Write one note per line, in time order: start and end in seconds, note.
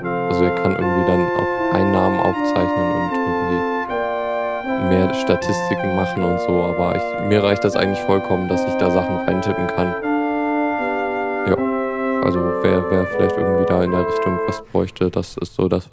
0.00 0.77 F3
0.00 0.78 C4
0.00 0.78 A4
0.00 0.81 F5
0.79 1.56 F4
0.79 4.64 F4
0.79 2.33 C5
0.79 2.33 A5
1.57 2.33 E4
2.33 3.09 D4
2.33 3.08 D5
2.33 3.09 A#5
3.08 3.86 C4
3.08 3.85 A4
3.08 3.86 A5
3.88 4.63 A#3
3.88 4.63 D5
3.88 5.41 G5
4.63 5.40 C4
4.63 5.42 E4
4.63 6.17 C5
5.41 6.16 F3
5.41 8.48 F4
5.41 5.78 A5
5.78 6.17 G5
6.16 7.70 A#3
6.16 8.50 D5
6.16 7.71 F5
7.71 8.48 B3
7.71 10.02 G5
8.48 9.26 C4
8.48 9.25 D#4
8.48 9.26 C5
9.26 10.01 C#4
9.26 10.02 E4
9.26 10.78 A4
10.01 10.78 D4
10.01 11.56 D4
10.01 11.56 F5
10.78 11.55 B3
10.78 12.30 G4
11.56 12.31 C4
11.56 13.09 C4
11.56 12.33 E5
12.30 13.08 F#3
12.30 13.07 A4
12.30 13.85 D5
13.09 13.87 G#3
13.09 13.86 B3
13.09 13.86 B4
13.85 14.65 A3
13.85 14.63 E4
13.85 14.64 A4
13.85 14.62 C5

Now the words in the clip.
Also er kann irgendwie dann auch Einnahmen aufzeichnen und irgendwie mehr Statistiken machen und so, aber ich, mir reicht das eigentlich vollkommen, dass ich da Sachen reintippen kann. Ja, also wer, wer vielleicht irgendwie da in der Richtung was bräuchte, das ist so das,